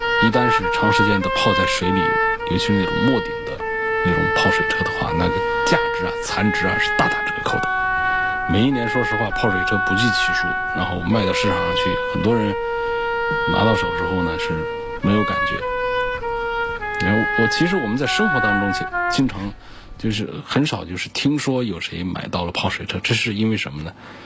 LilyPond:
\new Staff \with { instrumentName = "oboe" } { \time 4/4 \tempo 4 = 100 ais'8 a'8 ais'4 c''4 a'4 | ais'2 a'2~ | a'8 ais'2 gis'4.~ | gis'8 fis'2 gis'4 fis'8~ |
fis'2~ fis'8 b'4.~ | b'8 ais'2.~ ais'8~ | ais'4 cis''4 b'4 ais'4 | gis'2 fis'4. f'8 | }